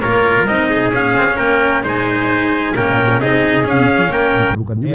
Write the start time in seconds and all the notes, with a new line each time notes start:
0.00 A#3 F4 A#4 C#5
0.46 C4 D#4 D#5
0.70 G#4
0.90 C#4 F5
1.17 C4
1.28 C#4
1.36 A#3 A#4 G5
1.82 G#3 D#4 C5 G#5
2.75 A#3 C#4 A#4 G5
3.20 C4 D#4 G#4 D#5
3.63 C#4 F5
4.09 A#3 A#4 G5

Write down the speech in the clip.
Iya, dan mungkin juga bisa dilihat eh, ya- Ketajaman intuisi diperlukan juga.